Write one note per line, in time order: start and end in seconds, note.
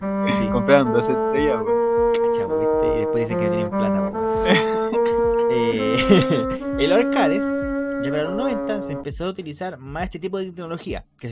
0.00 0.83 G3
0.83 1.64 A3
1.64 2.47 A#3
2.47 3.29 D#3
3.29 3.70 F3
3.70 4.11 G3
4.12 4.91 A3
4.91 5.73 A#3
5.77 6.59 C4
6.59 8.21 C#4
8.21 9.03 C#3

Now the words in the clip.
Sí. Compraron dos estrellas, weón. Cacha, po, ¿viste? Y después dicen que no tienen plata, po, weón. eh, el arcades, ya para los 90, se empezó a utilizar más este tipo de tecnología que se